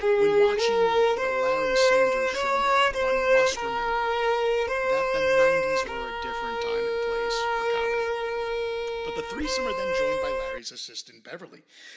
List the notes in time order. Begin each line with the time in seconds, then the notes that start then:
0.00 G#4
0.58 A#4
1.17 C5
2.34 C#5
2.93 C5
3.55 A#4
4.67 C5
5.87 A#4
9.43 C5